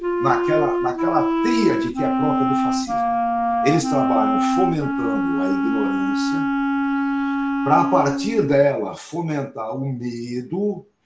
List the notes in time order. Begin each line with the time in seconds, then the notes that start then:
0.00 F4
0.94 E4
1.92 C4
2.85 A#3
3.81 C4
4.76 C#4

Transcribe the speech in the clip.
naquela, naquela tríade que é própria do fascismo. Eles trabalham fomentando a ignorância, para a partir dela fomentar o medo